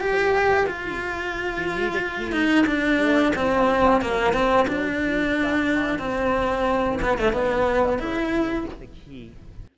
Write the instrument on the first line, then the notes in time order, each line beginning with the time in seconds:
cello
0.00 G4
0.66 F4
2.31 D#4
2.66 D4
3.35 C4
4.01 A#3
4.33 C4
4.68 D4
5.98 C4
7.01 B3
7.18 A3
7.32 B3
7.98 E4